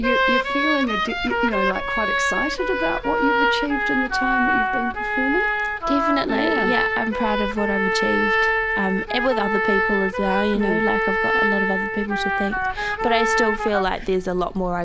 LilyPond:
\new Staff \with { instrumentName = "oboe" } { \time 4/4 \tempo 4 = 139 c''4 cis''4 dis''8 f''8 ais'8 c''8 | cis''2 b'4 ais'4~ | ais'8 gis'4 fis'2 gis'8~ | gis'4. e'4 a'4.~ |
a'8 b'4 a'2~ a'8~ | a'4 gis'8 a'2 b'8~ | b'8 a'2.~ a'8 | g'4 fis'8 gis'8 a'4. gis'16 fis'16 | }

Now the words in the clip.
you you're feeling a you know like quite excited about what you've achieved in the time that you've been performing? Definitely, Yeah. yeah. I'm proud of what I've achieved. Um, and with other people as well, you know, Mm. like I've got a lot of other people to thank. But I still feel like there's a lot more I